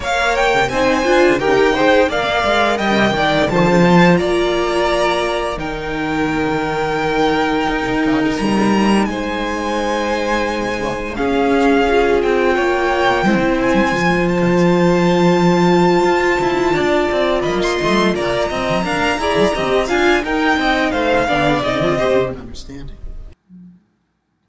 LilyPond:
<<
  \new Staff \with { instrumentName = "violin" } { \time 4/4 \tempo 4 = 86 f''8 g''8 gis''4 g''4 f''4 | g''4 a''4 ais''2 | g''1 | ais''4 gis''2. |
f''4. g''2 gis''8~ | gis''8 a''2.~ a''8~ | a''4 b''16 c'''8. ais''2~ | ais''8 gis''8 g''4 f''4 dis''4 | }
  \new Staff \with { instrumentName = "violin" } { \time 4/4 cis''4 c''4 ais'8 c''8 d''4 | dis''8 d''8 c''4 d''2 | ais'1~ | ais'4 c''2. |
gis'2 cis''4 c''4~ | c''1 | d''4 dis''4 d''8 dis''8 f''8 d''8 | dis''8 f''8 ais'8 dis''8 c''8 d''4 c''8 | }
  \new Staff \with { instrumentName = "viola" } { \time 4/4 ais'4 dis'8 f'8 g'8 gis'8 ais'4~ | ais'4 f'2. | dis'1~ | dis'1 |
cis'4 f'2 e'4 | f'1~ | f'2. ais'8 gis'8 | g'8 f'8 dis'4. d'8 dis'16 f'16 g'8 | }
  \new Staff \with { instrumentName = "cello" } { \time 4/4 ais4 c'8 d'8 dis'4 ais8 gis8 | g8 dis8 f4 ais2 | dis2. dis'4 | g4 gis2. |
cis'4. c'8 ais4 c'4 | f2. f'8 e'8 | d'8 c'8 ais8 a8 ais8 c'8 d'8 e'8 | c'8 d'8 dis'8 c'8 a8 b8 c'4 | }
>>